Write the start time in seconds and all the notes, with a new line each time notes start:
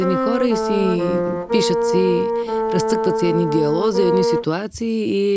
0.00 C4
0.49 A3
0.96 F3
1.48 A#3
2.45 A3
3.92 A#3